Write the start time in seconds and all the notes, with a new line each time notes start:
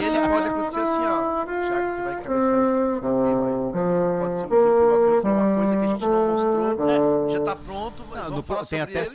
0.00 D#4
0.72 E4
1.46 F4
2.26 C4
3.01 C3
3.73 F3
4.49 A#3
5.22 G3
6.00 A3
6.76 D3